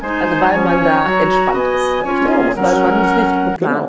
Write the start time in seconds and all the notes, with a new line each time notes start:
0.00 G#3 D#4 C5 G#5
0.51 F3 C#4 C#5
1.04 F#3 F#4 A#5
1.52 B3 D#5 G#5
2.03 C#4 F4 C#5
2.29 G#4
2.55 F#3 C#4 A#4 F#5